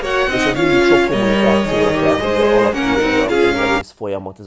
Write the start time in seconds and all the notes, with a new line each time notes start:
0.00 A#3 F#4 C#5 F#5
0.27 C4 D#4 D#5
0.54 C#4 F4 C#5 F5
1.11 G3 A#4 D#5
1.64 D#3 G#4
1.94 G4
2.20 G#3 G#4 C5
2.73 A#3 C#4 A#4 F#5
2.98 C4 D#4
3.27 C#4 F4 G#4 F5
3.54 G4 A#4